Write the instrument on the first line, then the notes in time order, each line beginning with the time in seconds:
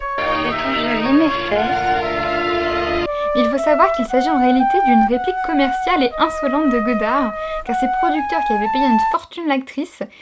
flute
0.00 C#5
0.50 E5
1.02 C#5
1.54 F#5
2.01 E5
3.04 D5
3.55 E5
4.07 F#5
4.58 G5
5.10 F#5
6.10 D#5
7.64 F#5
8.14 G#5
8.63 A5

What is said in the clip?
Tu es tout joli, mes fesses. Il faut savoir qu'il s'agit en réalité d'une réplique commerciale et insolente de Godard, car ses producteurs qui avaient payé une fortune l'actrice